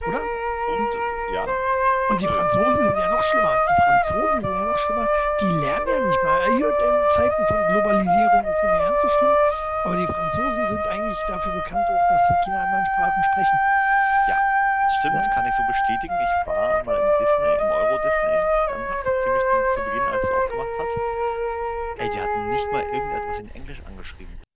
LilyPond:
\new Staff \with { instrumentName = "flute" } { \time 4/4 \tempo 4 = 82 ais'2 c''4 d''4 | dis''4 f''8 dis''8 d''2 | c''4 d''4 dis''4 f''8 dis''8 | d''4 dis''2. |
f''4 g''2.~ | g''2 f''8 dis''8 d''4 | dis''4. cis''8 c''4 cis''8 c''8 | ais'2 gis'2 | }